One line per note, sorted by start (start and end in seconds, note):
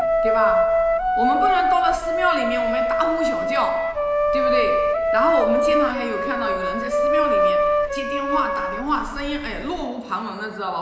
0.00 0.98 E5
0.98 1.96 F#5
2.00 3.95 E5
3.95 4.93 D5
4.93 5.40 E5
5.40 5.89 D5
5.92 6.89 C#5
6.89 7.87 D5
7.87 8.86 C#5